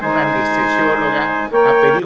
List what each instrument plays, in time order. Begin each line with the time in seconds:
0.00 bassoon G#3, saxophone D#4, trumpet C5, clarinet G#5
1.50 bassoon A#3, saxophone A#4, trumpet C#5, clarinet G5